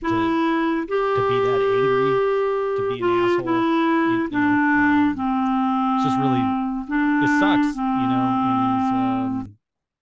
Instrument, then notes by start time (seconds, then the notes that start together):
clarinet
0.02 E4
0.88 G4
2.99 F4
3.43 E4
4.30 D4
5.14 C4
6.87 D4
7.73 C4